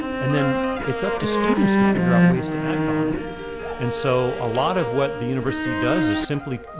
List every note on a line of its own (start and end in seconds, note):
0.00 0.78 C4
0.83 1.21 A#3
1.21 1.55 G#3
1.55 1.95 G3
1.97 2.35 F3
2.35 3.13 D#3
3.17 5.47 A#3
5.47 6.24 D#4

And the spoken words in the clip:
And then it's up to students to figure out ways to act on it. And so, a lot of what the university does is simply